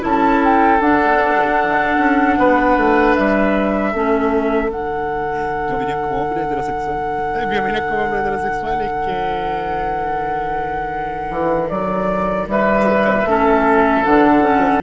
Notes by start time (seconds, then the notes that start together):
0.00 C#4 E4 A5
0.08 A4
0.44 G5
0.80 D4 F#5
1.97 C#4
2.38 B3 B4
2.77 A3
3.15 G3 E5
3.92 A3 C#4 A4
4.68 D3 D4 F#5
11.31 E3
11.69 F#3 D5
12.47 G3 B4 E5
13.25 A3 C#4 A4
14.04 D3 D4 F#5
14.42 C#4